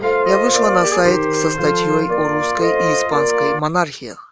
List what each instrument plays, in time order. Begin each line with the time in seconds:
0.00 tuba A3, trombone F4, horn C5, trumpet F5
0.25 trumpet D#5
0.50 tuba A#3, trumpet D5
0.79 trombone G4, horn A#4
0.90 trombone G#4
1.03 tuba D#3, trombone G4, trumpet C5
1.56 tuba F3, trombone F4, horn A4
2.07 tuba A#3, horn A#4, trumpet D5
2.55 tuba A3, horn C5, trumpet D#5
3.09 tuba A#3, horn A#4, trumpet D5